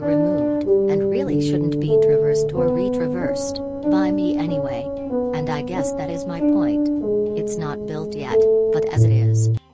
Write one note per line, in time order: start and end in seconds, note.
0.01 0.65 D4
0.65 1.26 G3
1.26 1.87 D3
1.87 2.51 A3
2.55 3.19 B3
3.20 3.83 C#4
3.83 4.47 D4
4.47 5.09 C#4
5.09 5.73 B3
5.75 6.39 C#4
6.39 7.01 D4
7.01 8.29 G#3
8.30 8.94 A3
8.95 9.57 A2